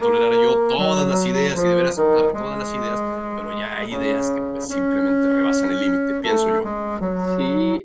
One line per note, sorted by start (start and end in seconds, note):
0.00 0.77 A#3
0.77 1.54 F#3
1.54 1.93 F3
1.96 2.33 D#3
2.33 3.89 G#3
3.90 4.68 C#3
4.68 6.23 C#4
6.23 6.62 A3
6.63 7.00 G#3
7.00 7.77 F#3